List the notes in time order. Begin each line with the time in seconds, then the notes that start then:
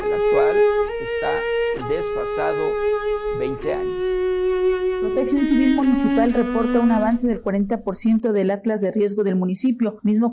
0.00 G#4
0.88 A#4
1.80 G#4
3.62 F#4
5.36 D#4
5.84 C#4
6.30 B3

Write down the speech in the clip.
El actual está desfasado 20 años. Protección Civil Municipal reporta un avance del 40% del atlas de riesgo del municipio, mismo